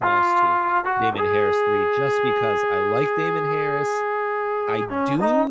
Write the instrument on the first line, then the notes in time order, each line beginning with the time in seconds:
trombone
0.02 F4
0.84 F#4
1.17 G#4
4.89 C#4
5.20 D#4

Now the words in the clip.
Moss two, Damien Harris three, just because I like Damien Harris. I do